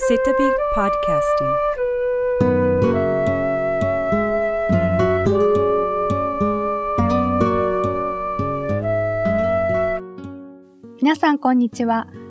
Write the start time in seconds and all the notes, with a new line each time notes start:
0.00 C5
0.57 D5
1.76 B4
2.93 E5
5.30 D5
8.81 E5